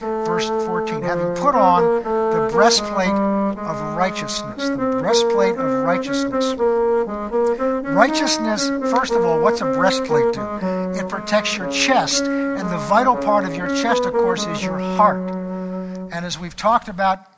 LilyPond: \new Staff \with { instrumentName = "bassoon" } { \time 4/4 \tempo 4 = 119 a2 f4 c'8 ais8 | a4 ais8 gis8 g4 gis4~ | gis4 cis'8 c'8 ais4 c'4 | cis'8 c'8 ais4 gis8 ais8 c'8 cis'8 |
dis'4 cis'8 c'8 ais4 c'4 | ais8 gis8 fis4 gis4 cis4 | cis'4 gis4 cis4 cis'8 b8 | ais8 gis8 fis2. | }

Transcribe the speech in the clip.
Verse 14, having put on the breastplate of righteousness. The breastplate of righteousness. Righteousness, first of all, what's a breastplate do? It protects your chest, and the vital part of your chest, of course, is your heart. And as we've talked about